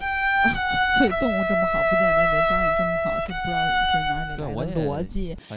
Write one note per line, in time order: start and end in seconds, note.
0.00 0.54 G5
0.54 1.09 F#5
1.10 3.28 E5
3.29 4.38 F#5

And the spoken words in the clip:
呃，对动物这么好，不见得你对家人这么好，是不知道是哪里来的逻辑。